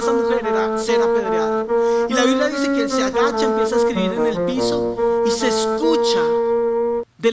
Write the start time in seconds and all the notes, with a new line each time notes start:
0.00 A#3
0.42 A3
0.87 A#3
1.22 A3
1.67 A#3
2.09 C4
2.49 C#4
2.89 C4
3.13 A#3
3.31 A3
3.70 A#3
3.94 F#3
4.15 D#3
4.33 F3
4.54 A#2
4.96 A#3
5.38 A3
5.80 A#3